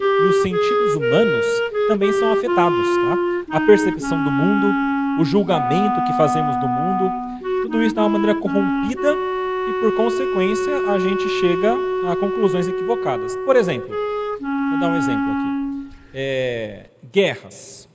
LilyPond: \new Staff \with { instrumentName = "clarinet" } { \time 4/4 \tempo 4 = 121 g'4 gis'4 ais'4. gis'8 | g'4 f'2 dis'4 | cis'2. b4~ | b2. fis'8 dis'8 |
e'4 cis'4 fis'2~ | fis'1~ | fis'1 | gis'4 cis'2. | }